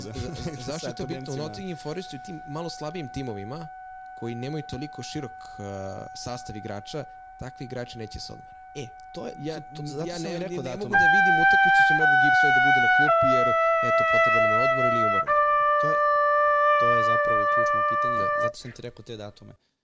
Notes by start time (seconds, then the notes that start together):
0.00 F#5
10.92 G5
12.00 F#5
13.07 E5
15.27 D5